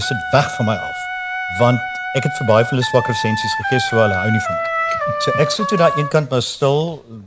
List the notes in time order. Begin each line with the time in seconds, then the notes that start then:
0.00 F#5
2.80 A5
3.63 G5
3.91 F#5
4.45 E5
5.00 D5
5.58 C#5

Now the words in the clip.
sit weg van my af. Want ek het vir baie van hulle swak resensies gegee so hulle hou nie van my. So ek sit toe daar een kant maar stil